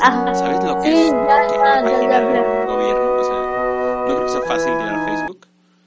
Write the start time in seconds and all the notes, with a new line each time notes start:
0.00 F#3 C#4 A#4 F#5
0.89 G#3 G#4 B4 E5
1.77 A#3 F#4 C#5
2.65 B3 B4 D#5
3.53 B2
4.42 E3 E4 G#5
4.87 D#4